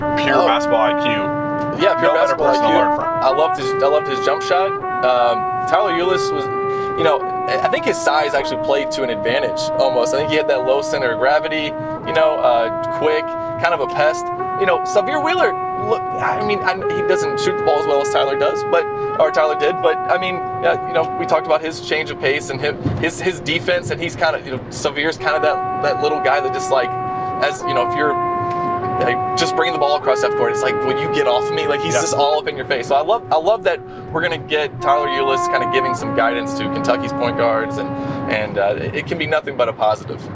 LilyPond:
\new Staff \with { instrumentName = "trombone" } { \time 4/4 \tempo 4 = 50 d'4. e'8 d'8 e'16 fis'16 g'4 | fis'4 g'4 fis'8 e'8 dis'4~ | dis'2 e'4. f'8 | fis'2 gis'2 |
fis'2 f'2~ | f'4 fis'2 f'4 | fis'4 gis'2 fis'4~ | fis'4 f'4 cis'2 | }